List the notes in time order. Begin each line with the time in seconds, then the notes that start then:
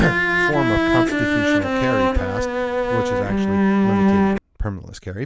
0.00 F4
0.53 E4
1.10 D4
1.62 C4
2.15 B3
3.28 G3